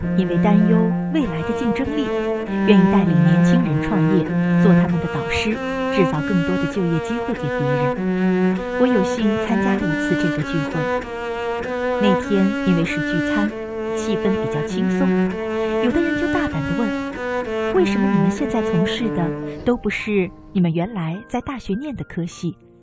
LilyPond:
\new Staff \with { instrumentName = "cello" } { \time 4/4 \tempo 4 = 98 f2 ais4 a4 | g4 f4 dis4 f4 | ais4 c'4 cis'4 ais4 | b4 fis4 b4 a8 g8 |
d'4 cis'8 b8 ais4 b4 | cis'4 d'4 a2 | fis4 a4 d'4 cis'4 | b8 a8 g4 a4 d4 | }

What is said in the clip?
因为担忧未来的竞争力，愿意带领年轻人创业。做他们的导师，制造更多的就业机会给别人。我有幸参加了一次这个聚会。那天因为是聚餐，气氛比较轻松，有的人就大胆地问：“为什么你们现在从事的都不是你们原来在大学念的科系？